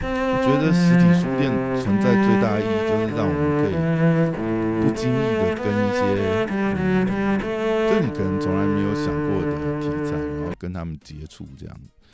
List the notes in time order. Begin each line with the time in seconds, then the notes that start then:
0.02 C4
0.64 F3
1.23 C3
1.87 G3
2.46 A3
3.09 D3
3.71 E3
4.36 A2
4.95 A3
5.57 B3
6.17 A3
6.49 G3
6.76 F#3
7.08 G3
7.42 A3
8.04 D3